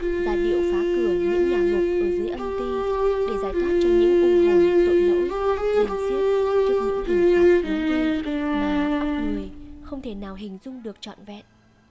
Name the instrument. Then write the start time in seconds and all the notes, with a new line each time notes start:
viola
0.00 F4
2.37 G4
3.53 F4
5.29 G4
5.57 G#4
5.88 G4
7.06 F4
7.63 D#4
8.25 D4